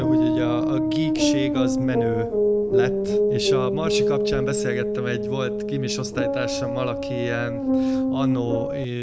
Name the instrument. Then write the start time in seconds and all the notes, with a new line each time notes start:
tuba
0.00 D#4
1.18 D4
1.53 C4
1.93 A#3
2.30 G#3
2.70 G3
3.07 G#3
3.44 G3
3.81 G#3
6.16 C#4
7.66 C4
8.48 C#4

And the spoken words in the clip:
hogy ugye a, a geekség az menő lett, és a Marsi kapcsán beszélgettem egy volt kimis osztálytársammal, aki ilyen annó